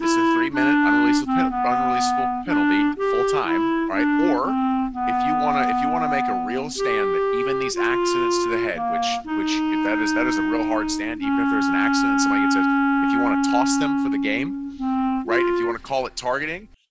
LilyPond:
\new Staff \with { instrumentName = "clarinet" } { \time 4/4 \tempo 4 = 122 e'4 d'4. c'8 b4~ | b4 d'4 g'4 e'4 | d'4 c'4 b2~ | b4.~ b16 g'2 f'16~ |
f'4.~ f'16 ais4 dis'4~ dis'16~ | dis'2~ dis'8. cis'4~ cis'16~ | cis'1~ | cis'2 c'4 f'4 | }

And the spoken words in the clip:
It's a three minute unreleasable, unreleasable penalty full time. All right. Or if you want to, if you want to make a real stand that even these accidents to the head, which, which if that is, that is a real hard stand, even if there's an accident and somebody gets says, if you want to toss them for the game, right. If you want to call it targeting,